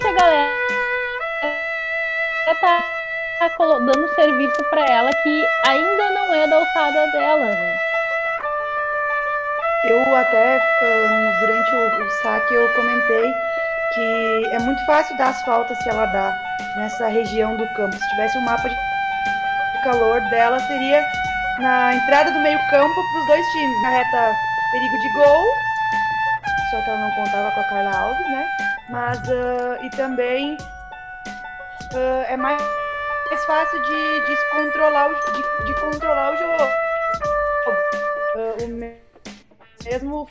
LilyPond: \new Staff \with { instrumentName = "trumpet" } { \time 4/4 \tempo 4 = 50 b'4 e''2 d''4 | e''4 fis''4 e''4 d''4 | e''2 d''4 e''4 | fis''2. g''4~ |
g''4 fis''4 g''4 ais''4 | a''2 g''2 | fis''2. d''4~ | d''2 e''4 d''4 | }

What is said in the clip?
se a galera tá tá dando serviço para ela que ainda não é da alçada dela, né? Eu até, uh, durante o, o saque, eu comentei que é muito fácil dar as faltas que ela dá nessa região do campo. Se tivesse um mapa de calor dela, seria na entrada do meio campo para os dois times. Na reta perigo de gol, só que ela não contava com a Carla Alves, né? Mas, uh, e também uh, é mais mais fácil de, de, controlar, o, de, de controlar o jogo. Uh, o mesmo